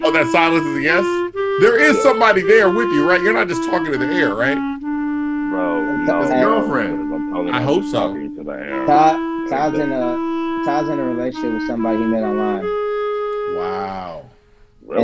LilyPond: \new Staff \with { instrumentName = "clarinet" } { \time 4/4 \tempo 4 = 138 e'2 f'4 g'4 | a'4. g'8 f'2 | e'4 d'4 cis'4 d'4~ | d'1~ |
d'1 | e'2 dis'4 e'4~ | e'2 dis'4 e'4 | fis'4 gis'2. | }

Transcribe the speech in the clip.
Oh, that silence is a yes. There is Yeah. somebody there with you, right? You're not just talking to the air, right? Bro, It's no. his bro, girlfriend. I'm telling you, I I'm hope so. Talking to the air. Todd, Todd's in a Todd's in a relationship with somebody he met online, Wow. Really?